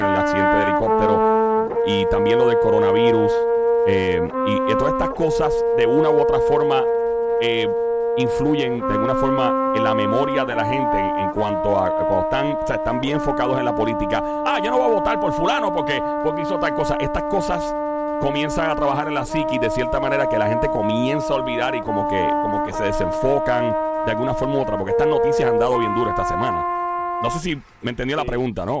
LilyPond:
\new Staff \with { instrumentName = "trombone" } { \time 4/4 \tempo 4 = 70 d'4 a4 ais2~ | ais4 c'4 ais2~ | ais2~ ais16 c'4.~ c'16~ | c'16 d'4 dis'2 d'8.~ |
d'1~ | d'2~ d'8 dis'4.~ | dis'4. d'4 dis'4.~ | dis'4 ais4 f'2 | }